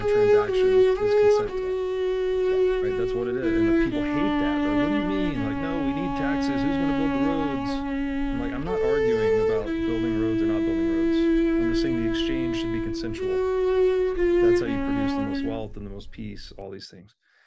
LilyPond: \new Staff \with { instrumentName = "viola" } { \time 4/4 \tempo 4 = 123 gis'4 fis'4 gis'4 fis'4~ | fis'2. e'4 | d'2. cis'4~ | cis'1~ |
cis'4.~ cis'16 a'2 e'16~ | e'1~ | e'2. fis'4~ | fis'4 f'4 cis'2 | }